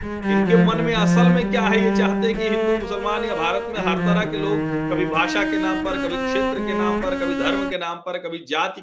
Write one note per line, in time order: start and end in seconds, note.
0.01 0.23 G#3
0.23 0.46 G3
0.46 0.69 F3
0.70 0.94 E3
0.95 1.40 F3
1.40 2.34 G3
2.35 2.81 A3
2.81 3.75 A#3
3.77 3.97 F#3
3.97 4.20 F3
4.23 5.14 D#3
5.14 5.84 D#4
5.88 6.10 C#4
6.10 6.56 C4
6.56 7.02 G#3
7.03 7.72 C#4